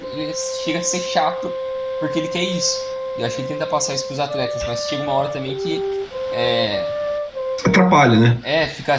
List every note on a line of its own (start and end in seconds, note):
0.00 4.27 C5
4.27 5.46 D5
5.46 6.08 G4
6.10 6.71 C5
6.71 7.32 D5
7.34 7.63 C5
7.63 7.94 A#4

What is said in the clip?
Ele chega a ser chato porque ele quer isso. E eu acho que ele tenta passar isso pros atletas, mas chega uma hora também que. É, Atrapalha, né? É, fica